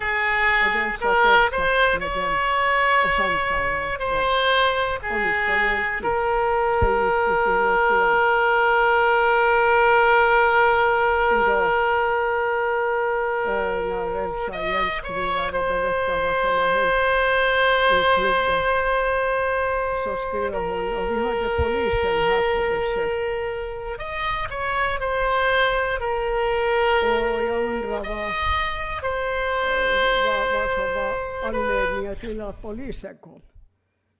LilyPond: \new Staff \with { instrumentName = "oboe" } { \time 4/4 \tempo 4 = 60 gis'4 ais'8 c''8 cis''2 | c''4 gis'4 ais'2~ | ais'1~ | ais'2~ ais'8 dis''8 cis''8 c''8~ |
c''1~ | c''8 ais'2.~ ais'8 | dis''8 cis''8 c''4 ais'2 | dis''4 c''2~ c''8 b'8 | }